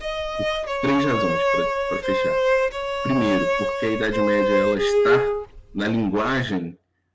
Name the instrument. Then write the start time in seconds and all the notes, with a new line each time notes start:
violin
0.00 D#5
0.66 C#5
2.02 C5
2.71 C#5
4.11 C5
4.76 G#4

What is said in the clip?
por três razões para fechar. Primeiro, porque a Idade Média ela está na linguagem